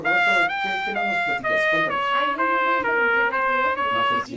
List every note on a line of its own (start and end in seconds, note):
0.04 0.48 F5
0.48 0.94 G5
0.94 1.42 F5
1.43 1.89 D#5
1.89 2.36 C#5
2.38 2.83 C5
2.83 3.31 A#4
3.31 3.76 C5
3.76 4.23 C#5